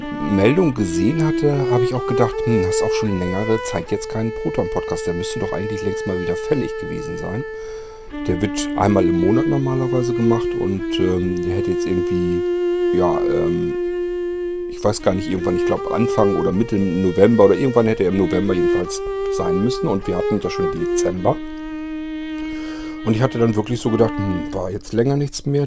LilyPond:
\new Staff \with { instrumentName = "viola" } { \time 4/4 \tempo 4 = 78 d'4 e'4 fis'8 g'8 a'4 | b'4 a'2.~ | a'2~ a'8 d'4 e'8~ | e'8 f'4. e'8 f'4.~ |
f'2.~ f'8 dis'8 | f'8 g'4 ais'2 dis'8 | f'8 g'4. gis'8 g'8 f'8 dis'8~ | dis'2. d'4 | }